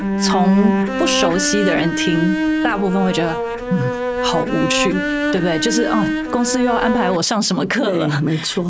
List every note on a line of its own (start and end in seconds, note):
0.00 0.87 G3
0.87 1.32 C4
1.33 1.78 D4
1.80 2.69 D#4
2.71 3.58 A#3
3.58 4.47 B3
4.47 4.91 C4
4.91 5.36 D4
5.38 6.25 D#4
6.25 7.14 B3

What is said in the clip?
从不熟悉的人听，大部分会觉得，嗯，好无趣，对不对？就是啊，公司又要安排我上什么课了，没错。